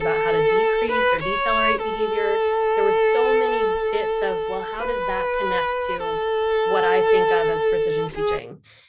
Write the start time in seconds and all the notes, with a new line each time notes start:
0.00 A4
0.88 B4
1.20 C#5
1.78 A4
4.79 B4
5.99 A4
8.14 G#4